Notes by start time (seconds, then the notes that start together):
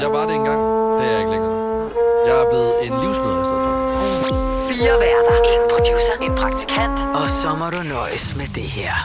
0.00 A3
1.90 A#3
2.86 C4
4.76 A#3
6.16 C4
6.67 C#4